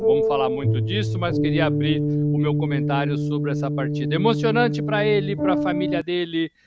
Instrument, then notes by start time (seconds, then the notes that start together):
tuba
0.00 A3
0.63 A2
1.29 D3
5.37 D4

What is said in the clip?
Vamos falar muito disso, mas queria abrir o meu comentário sobre essa partida. Emocionante para ele, para a família dele,